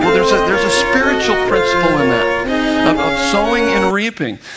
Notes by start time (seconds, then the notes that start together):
0.00 A3 C4 C5 F5
0.28 D#5
0.50 A#3 F4 A#4 C#5
0.76 C#4
0.98 C4 F#4 A4 D#5
1.23 A#3 A#4
1.48 A3 F4 C5 F5
1.72 F3
1.96 A#3 A#4 C#5
2.43 C4 D#4 G#4 D#5
2.95 C#4 F5
3.43 A#3 A#4 F#5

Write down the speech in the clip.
Well, there's a, there's a spiritual principle in that of, of sowing and reaping.